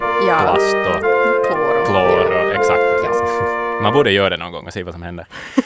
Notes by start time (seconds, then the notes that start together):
0.00 A#3 F4 A#4 D5
0.50 G3 G4 D#5
1.00 A3 F4 C5 F5
1.42 D#5
1.53 A#3 A#4 D5
2.03 A3 G4
2.28 G3 D#5
2.53 A3 F4 C5 F5
3.04 A#3 A#4 D5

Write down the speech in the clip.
Ja, plast och klor och... klor ja. och exakt precis. Man borde göra det någon gång och se vad som händer.